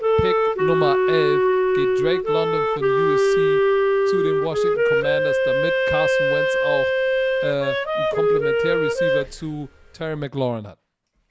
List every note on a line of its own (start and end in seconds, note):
0.00 0.55 A4
0.55 2.23 F#4
2.23 2.79 A4
2.79 4.47 G4
4.50 4.76 G#4
4.76 5.02 A#4
5.02 7.54 C5
7.58 7.85 C#5
7.85 8.13 D#5
8.13 8.39 G#4
8.39 8.95 A#4
8.95 9.23 C5